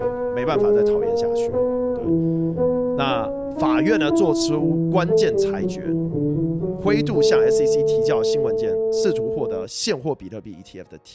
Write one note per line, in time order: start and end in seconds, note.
0.00 0.51 B3
0.53 1.01 G#3
1.01 1.52 A#3
1.52 2.03 B3
2.04 2.54 E3
2.57 3.06 B3
3.06 3.55 C#4
3.55 4.06 D#4
4.09 4.58 E4
4.58 5.08 E3
5.08 5.33 A3
5.33 5.58 G3
5.61 5.84 F#3
5.84 6.09 E3
6.13 6.34 D3
6.34 6.60 E3
6.61 6.84 F#3
6.84 7.09 D3
7.13 9.65 A3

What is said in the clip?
没办法再讨厌下去了。对，那法院呢做出关键裁决，灰度向 SEC 提交新文件，试图获得现货比特币 ETF 的